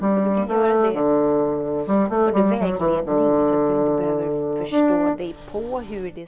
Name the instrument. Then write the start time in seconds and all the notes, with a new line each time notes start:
bassoon
0.00 G3
0.47 A3
0.93 D3
1.86 G3
2.09 A3
2.32 G3
2.60 F#3
2.78 E3
3.05 D3
4.70 D4